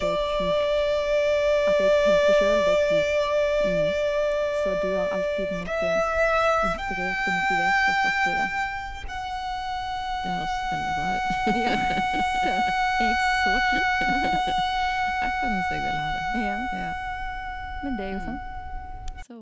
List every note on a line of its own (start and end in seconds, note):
0.00 5.64 D5
5.66 6.77 E5
6.77 9.04 G5
9.08 19.22 F#5